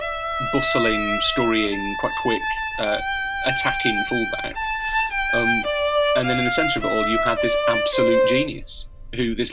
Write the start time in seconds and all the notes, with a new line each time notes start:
0.00 E5
1.70 A5
2.83 G5
4.55 A5
5.10 G5
5.63 D5
6.23 F5
6.81 E5
7.36 D5
7.92 C5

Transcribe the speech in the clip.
bustling, scurrying, quite quick, uh, attacking fullback. Um, and then in the centre of it all, you had this absolute genius, who this